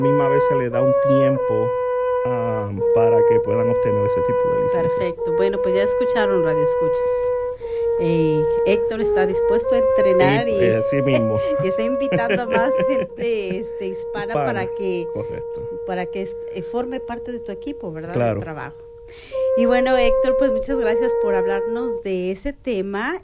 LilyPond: \new Staff \with { instrumentName = "horn" } { \time 4/4 \tempo 4 = 87 b'4 cis''4 b'2 | ais'4 b'2~ b'8 ais'8 | b'2. ais'4~ | ais'4 gis'8 ais'8 c''4 cis''4~ |
cis''2 c''4 ais'4~ | ais'1~ | ais'1 | c''2 ais'2 | }